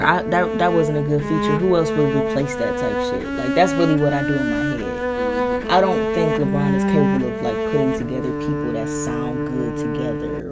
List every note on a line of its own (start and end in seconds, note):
0.00 1.18 A3
1.21 1.60 G#3
1.60 2.40 A3
2.40 3.20 B3
3.23 3.98 C#4
3.98 4.78 D4
4.80 5.60 B3
5.63 6.40 A3
6.40 7.20 G3
7.20 8.00 A3
8.01 10.40 D3